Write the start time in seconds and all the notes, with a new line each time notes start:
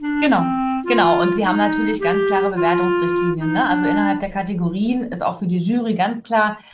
0.00 D4
0.30 C4
0.83 F4
1.42 D#4
1.98 G4
2.54 F4
3.37 D#4
3.65 D4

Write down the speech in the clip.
Genau. Genau, und Sie haben natürlich ganz klare Bewertungsrichtlinien. Ne? Also innerhalb der Kategorien ist auch für die Jury ganz klar